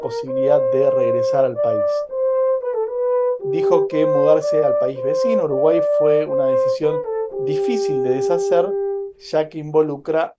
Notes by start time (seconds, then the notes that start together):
0.00 A#4
0.26 C5
1.55 D5
2.09 C5
2.61 B4
2.74 A4
2.86 B4
3.39 G4
3.89 C5
4.40 D5
4.94 C5
5.49 D5
6.27 C5
6.81 B4
7.04 A4
7.32 G4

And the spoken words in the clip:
posibilidad de regresar al país. Dijo que mudarse al país vecino, Uruguay, fue una decisión difícil de deshacer, ya que involucra